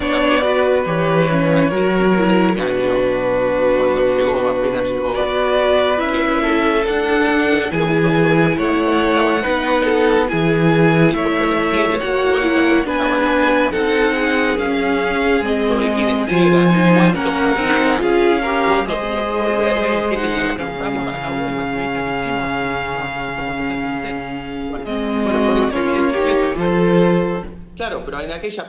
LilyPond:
<<
  \new Staff \with { instrumentName = "violin" } { \time 4/4 \tempo 4 = 70 d''4 cis''2 b'4~ | b'2 d''4 e''4 | fis''4 gis''4 fis''2 | gis''4 e''4 fis''4 gis''4 |
fis''4 f''4 dis''4 gis''4 | fis''4 f''4 dis''4. fis''8 | f''1~ | f''4 dis''4 cis''4 c''4 | }
  \new Staff \with { instrumentName = "violin" } { \time 4/4 cis''8 b'4. ais'4 fis'4~ | fis'2 b'4. a'8~ | a'4 gis'4 cis''4 b'8 a'8 | gis'4 cis''2 b'4 |
a'8 gis'2~ gis'8 c''4 | ais'4 gis'8 ais'8 c''2 | gis'1~ | gis'4. fis'8 f'8 g'8 a'4 | }
  \new Staff \with { instrumentName = "viola" } { \time 4/4 d'8 fis'8 g'8 cis'8 fis'8 e'8 d'4~ | d'2 fis'4 e'4 | d'4 e'2 dis'4 | e'2 fis'8 e'8 d'4 |
dis'4 cis'4 c'4 f'8 dis'8 | cis'8 dis'8 f'8 g'8 gis'4. dis'8 | cis'1~ | cis'4 c'4 cis'8 dis'8 f'4 | }
  \new Staff \with { instrumentName = "cello" } { \time 4/4 b4 e4 fis4 b,4~ | b,2 b4 cis'4 | d'4 e4 a4 b4 | e4 a4 ais4 b4 |
c'4 cis'4 gis4 f4 | ais8 c'8 cis'4 gis2 | cis1~ | cis4 gis4 ais4 f4 | }
>>